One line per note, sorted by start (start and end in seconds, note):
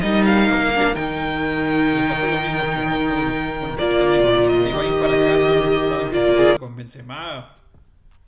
0.00 0.49 G3
0.00 0.72 D#4
0.00 6.34 A#4
0.00 0.23 D#5
0.25 0.95 F5
0.49 0.95 A#3
0.75 0.94 D4
0.94 3.77 D#3
0.94 3.75 D#4
0.94 3.76 G5
3.78 4.23 A#3
3.78 4.72 F4
3.78 4.48 D5
4.23 4.70 A#2
4.48 6.12 D#5
4.72 6.12 D#3
4.72 6.10 G4
6.10 6.57 A#3
6.10 6.57 F4
6.10 6.57 D5
6.36 6.57 G#4